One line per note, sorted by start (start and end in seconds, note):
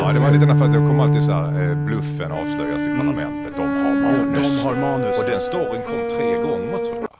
0.00 2.34 D3
2.34 3.51 D4
3.51 4.69 C#4
4.71 5.85 B3
5.85 7.03 A#3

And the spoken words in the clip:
Ja, det var en liten affär. Det kom alltid så här, eh, bluffen avslöjas i parlamentet. De har manus. de har manus, Och ja. den storyn kom tre gånger tror jag.